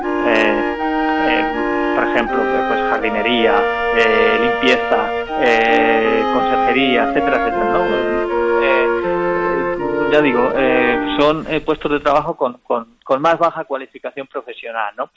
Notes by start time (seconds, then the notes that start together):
0.00 D4 F4 A#4 G#5
0.77 D#4 G5
1.52 D4 F4 G#5
2.25 C4 G4 D#5 G5
2.65 G#4
2.99 A#3 A#4 D5 F5
5.25 D#4 D#5 G5
5.66 D4
6.01 C4 G#4 G#5
6.38 G5
6.76 C#4 F5
7.14 A#4 C#5
7.50 A3 F4 C5
7.88 D#5
8.27 A#3 A#4 C#5
9.01 F3 A4 C5
9.78 D3 A#4
10.17 A4
10.50 D#3 D#4 G4
10.89 D4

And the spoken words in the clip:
Eh, eh, por ejemplo, eh, pues jardinería, eh, limpieza, eh, conserjería, etcétera, etcétera, ¿no? Ya digo, son puestos de trabajo con, con, con más baja cualificación profesional, ¿no?